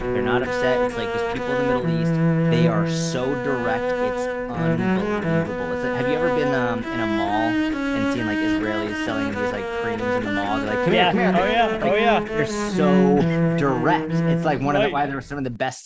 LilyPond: \new Staff \with { instrumentName = "cello" } { \time 4/4 \tempo 4 = 132 b,4 b4 ais4 b4 | e2. b4~ | b2 e8 fis8 gis8 e8 | b2. e'4 |
dis'4 cis'4 dis'4 e'8 dis'8 | cis'8 b8 ais4 b8 d'8 cis'8 b8 | ais8 fis8 b8 a8 gis4 a8 gis8 | fis4 e4 dis4 e4 | }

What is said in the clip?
They're not upset. It's like just people in the middle east they are so direct it's unbelievable. It's like, have you ever been um in a mall and seen like Israelis selling these like creams in the mall? They're like, come yeah. here, come here. Oh yeah, like, oh yeah. They're so direct. It's like one right. of the why they're some of the best